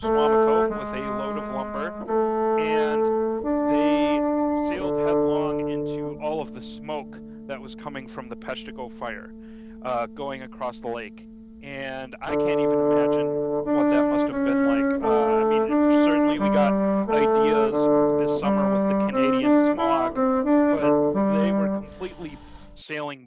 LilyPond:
\new Staff \with { instrumentName = "bassoon" } { \time 4/4 \tempo 4 = 88 a4 gis2 a4~ | a4 d'2 d4~ | d4 a2.~ | a1~ |
a2 d2 | d'4 cis'4 a4 d'4 | g4 a4 d4 g4 | c'8 d'8 e'8 c'8 d'8 d8 g4 | }